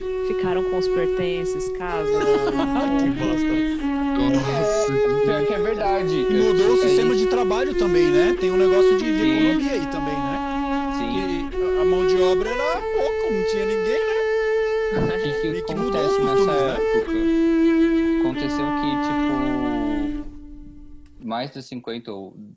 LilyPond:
\new Staff \with { instrumentName = "viola" } { \time 4/4 \tempo 4 = 95 fis'2. gis'4 | cis'4 dis'4 cis'4 gis'4~ | gis'4~ gis'16 fis'2~ fis'8.~ | fis'16 f'4 fis'4 dis'4 cis'8.~ |
cis'2~ cis'16 fis'4. b'16~ | b'16 a'2.~ a'8.~ | a'4 g'4. a'8 e'4~ | e'4 d'2. | }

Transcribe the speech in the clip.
ficaram com os pertences, casa, Que bosta. roupas. Nossa, É, pior que é verdade. E mudou Eu- o sistema gente- de trabalho também, né? Tem um negócio de, de economia aí também, né? Sim. Que a mão de obra era pouco, não tinha ninguém, né? O que, que Meio que mudou os acontece nessa costumes, né? época? Aconteceu que, tipo, mais de 50 ou